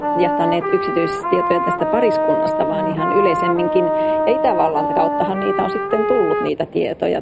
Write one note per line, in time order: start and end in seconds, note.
0.00 0.59 D4
0.61 1.20 G4
1.22 1.78 F4
1.78 2.96 D#4
2.97 3.56 F4
3.56 4.72 D#4
4.72 5.31 D4
5.32 5.90 G4
5.90 6.49 G#4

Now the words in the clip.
jahtaneet yksityistietoja tästä pariskunnasta, vaan ihan yleisemminkin. Ja Itävallan kauttahan niitä on sitten tullut niitä tietoja.